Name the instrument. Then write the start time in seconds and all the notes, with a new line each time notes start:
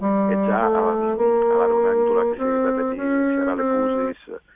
bassoon
0.00 G3
0.59 A3
1.16 A#3
2.37 C4
2.96 C#4
3.56 C4